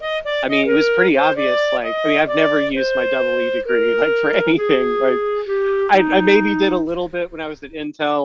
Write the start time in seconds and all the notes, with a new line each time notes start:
0.00 D#5
0.24 D5
0.48 D#5
0.64 A#4
1.14 C5
1.36 D5
1.81 D#5
2.26 D5
2.74 C5
3.65 A#4
4.55 G#4
5.45 G4
5.94 D#4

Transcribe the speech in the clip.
I mean, it was pretty obvious. Like, I mean, I've never used my double E degree like for anything. Like, I, I maybe did a little bit when I was at Intel.